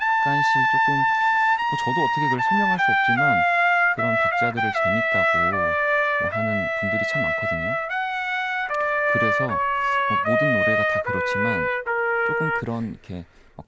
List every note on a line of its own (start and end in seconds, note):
0.00 1.58 A5
1.58 2.36 A#5
2.38 2.77 A5
2.77 3.17 G5
3.17 3.95 F5
3.97 4.31 E5
4.31 4.51 F5
4.56 4.74 G5
4.74 5.52 E5
5.52 6.31 D5
6.32 7.89 E5
7.89 8.68 F#5
8.69 9.48 D5
9.49 10.24 C#5
10.24 11.03 D#5
11.05 11.84 B4
11.86 12.65 A#4